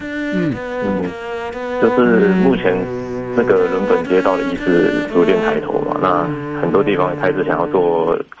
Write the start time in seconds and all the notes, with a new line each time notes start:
0.00 D4
0.52 B3
1.05 A#3
1.53 B3
2.03 F#3
2.56 B2
3.56 B3
4.05 C#4
4.58 D4
5.09 A3
5.58 D3